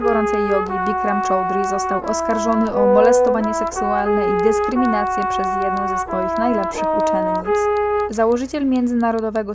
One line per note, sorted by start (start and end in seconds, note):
0.00 0.67 G#4
0.69 2.03 F#4
2.03 2.70 E4
2.71 3.38 B3
3.38 3.72 E4
3.74 4.04 F#4
4.04 4.72 G#4
4.75 6.07 F#4
6.07 6.75 E4
6.76 7.44 D#4
7.44 8.11 G#4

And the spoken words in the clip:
gorącej jogi Bikram Choudhury został oskarżony o molestowanie seksualne i dyskryminację przez jedną ze swoich najlepszych uczennic. Założyciel międzynarodowego